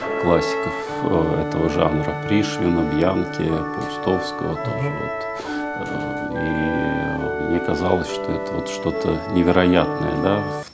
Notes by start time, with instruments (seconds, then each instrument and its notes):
0.00 tuba A3, trombone C#4, horn A4, trumpet E5
0.85 tuba D3, trombone D4, trumpet F#5
3.47 tuba D4, trombone F#4, trumpet D5
4.54 tuba C#4, trombone E4, trumpet E5
5.44 tuba D4, trombone D4, trumpet F#5
6.29 tuba B3, horn B4, trumpet G5
7.18 tuba A3, horn F#4, trumpet F#5
8.04 tuba G3, horn B4, trumpet E5
8.90 tuba A3, trombone C#4, horn A4
9.77 tuba D3, trombone F#4, trumpet D5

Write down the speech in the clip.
классиков э, этого жанра Пришвина, Бьянки, Паустовского тоже. Вот. Э, И мне казалось, что это вот что-то невероятное да, в